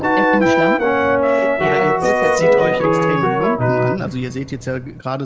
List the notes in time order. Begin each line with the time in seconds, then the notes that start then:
0.00 D#4 F#4 B4 A5
0.38 E4 G5
0.78 A#3 C#4 C#5 F#5
1.21 E5
1.58 F#3 F#4 A#4
2.00 B3 B4 D#5
2.21 A#3
2.39 G#3 B3 E5
2.60 F#3 D#5
2.79 E3 G#4 C#5
3.20 F#3 F#4 A#4
3.41 E4
3.58 B2 D#4 F#4 B4